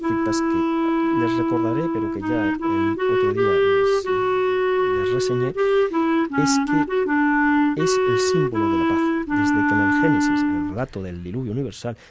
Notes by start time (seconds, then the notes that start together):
0.00 E4
2.19 D#4
2.59 E4
2.96 F#4
3.34 G4
4.03 F#4
5.54 G4
5.90 E4
6.29 C#4
6.65 D4
6.87 F#4
7.05 D4
7.76 F#4
8.51 E4
9.26 D4